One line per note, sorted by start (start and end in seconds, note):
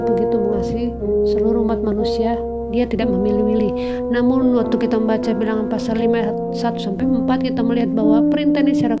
0.00 0.99 A#3
0.99 1.98 G#3
1.98 2.98 A#3
3.00 5.97 B3
5.97 6.97 A#3
6.99 7.99 C4
8.00 8.98 D4